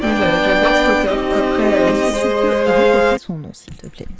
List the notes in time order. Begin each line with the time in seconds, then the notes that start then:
0.00 B3 D4 D5 G5
1.06 C4 D#4 G4 D#5
2.11 G#3 G#4 C5
2.65 F5